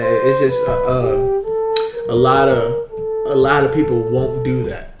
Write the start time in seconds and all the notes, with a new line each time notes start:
0.00 C5
0.48 B4
0.99 G4
1.43 A4
1.93 A#4
2.89 A4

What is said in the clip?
It's just uh, uh, a lot of a lot of people won't do that.